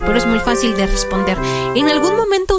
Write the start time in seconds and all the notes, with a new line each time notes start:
0.00 F3 G#4 C5 F5
0.43 G3 G4 D5
0.91 B4
1.13 F4
1.32 C3 E4 G4 C5
1.77 G3 D4 B4 D5
2.00 A4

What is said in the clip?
pero es muy fácil de responder. ¿En algún momento